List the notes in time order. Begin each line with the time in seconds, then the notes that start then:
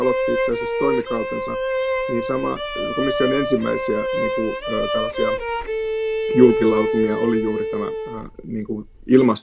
0.00 C5
0.52 A#4
1.05 C5
2.56 D5
3.61 C5
4.61 D5
5.13 C5
5.38 A#4
5.66 A4